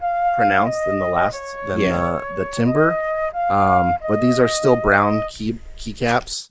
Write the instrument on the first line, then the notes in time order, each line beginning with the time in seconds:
flute
0.00 F5
0.64 D#5
1.32 C#5
2.64 D#5
3.32 F5
4.00 D#5